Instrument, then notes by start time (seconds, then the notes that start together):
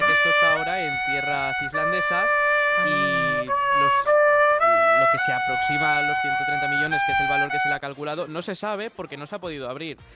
trumpet
0.00 D5
0.55 F#5
1.73 D5
3.47 C#5
4.05 D5
4.59 E5
5.17 F#5
6.90 G5
7.49 F#5